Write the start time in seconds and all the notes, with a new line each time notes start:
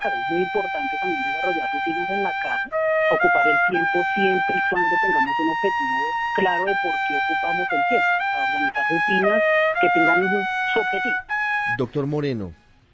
0.00 G5
2.71 D#5
3.19 F5
3.72 G5
4.75 A5
5.26 A#5
6.66 G5
7.69 F5
8.19 G5
8.74 G#5
9.22 D#5
9.74 F5
10.21 F#5
11.28 G#5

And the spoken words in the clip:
casa. Es muy importante también desarrollar rutinas en la casa ocupar el tiempo siempre y cuando tengamos un objetivo claro de por qué ocupamos el tiempo, a organizar rutinas que tengan su objetivo. Doctor Moreno,